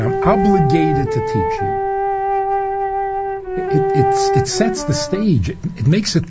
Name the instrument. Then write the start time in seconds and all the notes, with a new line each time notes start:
flute
0.00 G4
1.05 A4
1.57 G4
3.42 F#4
3.67 G4
4.49 F#4
4.76 D4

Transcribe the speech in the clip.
I'm obligated to teach you. It, it's, it sets the stage. It, it makes it